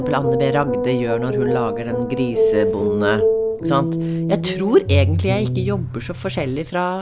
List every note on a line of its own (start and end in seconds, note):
0.00 0.21 B3
0.22 0.65 A#3
0.65 1.06 B3
1.06 1.27 A#3
1.27 1.47 G#3
1.47 1.89 A#3
1.90 2.32 B3
2.34 2.76 A3
2.78 3.17 G#3
3.17 3.59 A3
3.60 4.43 E3
4.43 4.85 F#3
4.85 5.27 F#2
5.27 5.69 B2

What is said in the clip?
Anne B. Ragde gjør når hun lager den grisebonde. Jeg tror egentlig jeg ikke jobber så forskjellig fra,